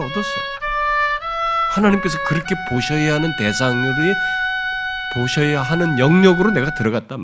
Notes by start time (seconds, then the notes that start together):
0.00 C#5
0.60 D5
1.20 E5
1.86 C#5
2.44 F#5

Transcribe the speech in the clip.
얻었어요. 하나님께서 그렇게 보셔야 하는 대상으로 보셔야 하는 영역으로 내가 들어갔단